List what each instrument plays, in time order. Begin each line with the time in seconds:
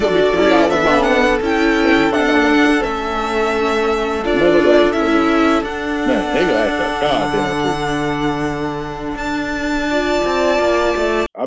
0.00 cello D4, viola F#4, violin A4 D5
0.35 cello C#4, viola E4
0.69 cello B3, viola D4, violin E5
1.02 violin F#5
1.41 cello C#4, viola E4, violin G5
2.10 cello D4, viola D4, violin F#5
2.80 cello A3, viola C#4, violin E5
4.24 cello D4, viola F4, violin D5
4.92 cello C#4, viola E4, violin E5
5.62 cello D4, viola D4, violin F#5
7.06 cello D3
9.14 cello D4, violin A5
9.90 viola F4, violin D5
10.24 cello C4
10.58 cello A#3
10.96 cello A3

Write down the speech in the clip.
gonna be three hours long, and he might not want to book but three matches. God, motherfucker act the fool, son. Man, they gonna act a goddamn fool. I